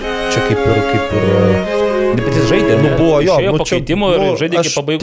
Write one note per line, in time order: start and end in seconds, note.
0.00 0.52 C4
0.00 1.10 G#4
0.00 0.55 D#5
0.00 0.55 F#5
0.52 1.07 C#4
0.52 1.64 C#5
0.52 1.09 F5
1.09 1.64 F#3
1.09 1.65 A#4
1.09 2.17 D#5
1.64 2.18 G#3
1.64 1.89 G#4
1.64 2.17 C5
1.89 2.17 F#4
2.17 3.28 C#3
2.17 3.28 E4
2.17 3.26 G#4
2.17 3.26 C#5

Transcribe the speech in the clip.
čia kaip ir, kaip ir uh, Bet jis žaidė. Nu, buvo jo, nu, keitimo ir žaidė iki aš pabaigos.